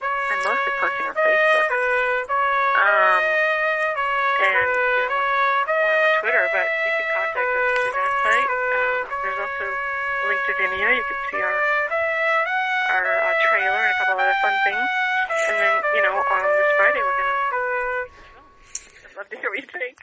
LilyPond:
\new Staff \with { instrumentName = "trumpet" } { \time 4/4 \tempo 4 = 106 cis''2 dis''4 b'4 | cis''4 dis''2 cis''4 | b'4 cis''4 dis''4 e''4~ | e''4 b'4 cis''4 b'4 |
cis''1 | d''4 e''4 fis''4 e''4 | fis''4 g''4 fis''4 e''4 | d''8 cis''8 d''4 cis''4 b'4 | }